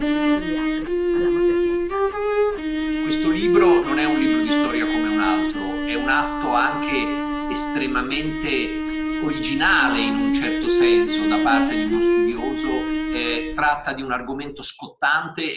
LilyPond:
\new Staff \with { instrumentName = "viola" } { \time 4/4 \tempo 4 = 141 d'4 dis'4 f'2~ | f'8 g'8 gis'4 dis'2 | f'4 dis'4. d'8 dis'4~ | dis'4 d'2.~ |
d'2. dis'4~ | dis'2. cis'4~ | cis'8 dis'8 f'4 dis'4 cis'8 dis'8 | f'4 dis'2. | }